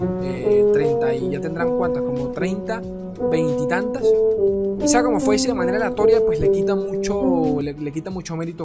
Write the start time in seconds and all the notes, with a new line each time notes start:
0.00 F#3
0.43 G#3
0.80 A#3
1.20 F#3
1.59 B3
2.37 F#3
3.19 B3
4.01 A3
4.37 G3
4.80 D4
5.20 C4
5.57 B3
5.99 A3
6.41 G3
7.20 C4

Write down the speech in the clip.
30 eh, y ya tendrán cuántas, como 30, 20 y tantas. O sea, como fuese de manera aleatoria, pues le quita mucho, le, quita mucho mérito